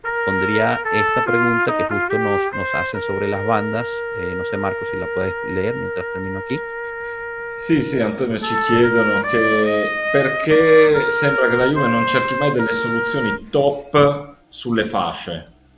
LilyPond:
\new Staff \with { instrumentName = "trumpet" } { \time 4/4 \tempo 4 = 143 ais'2 a'4 f'4 | dis'8 f'8 g'4 c''4 ais'4~ | ais'1~ | ais'1~ |
ais'1 | a'4 ais'4 d''4 dis''4~ | dis''4 d''4 ais'2 | c''2 ais'2 | }